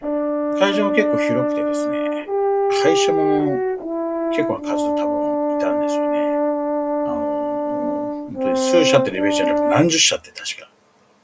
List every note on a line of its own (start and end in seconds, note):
0.02 2.26 D4
2.26 3.40 G4
3.40 3.78 F#4
3.80 4.56 E4
4.56 8.34 D4
8.34 9.10 C4
9.11 9.87 D4